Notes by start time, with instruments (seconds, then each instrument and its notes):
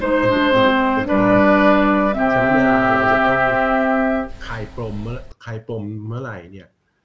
0.00 bassoon G#3, clarinet D#4, oboe C5, flute C5
0.28 clarinet D4
0.51 clarinet C4
1.05 clarinet D4, oboe B4, flute D5
1.11 bassoon G3
2.12 bassoon C3, clarinet C4, oboe G4, flute E5
3.20 bassoon C4